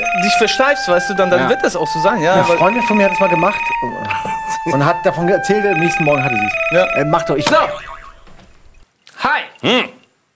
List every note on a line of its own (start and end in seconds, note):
0.00 0.42 F5
0.42 1.72 G5
1.75 2.16 A5
2.16 3.03 A#5
3.03 3.46 A5
3.47 3.89 A#5
3.89 5.19 A5
5.20 6.07 G5
6.10 6.51 F#5
6.51 7.37 E5
7.37 7.80 D5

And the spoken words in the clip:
dich versteifst, weißt du, dann, dann Ja. wird das auch so sein, ja. Eine Freundin von mir hat es mal gemacht und hat davon erzählt, am nächsten Morgen hatte sie es. Ja. Äh, mach doch, ich. So. Hi.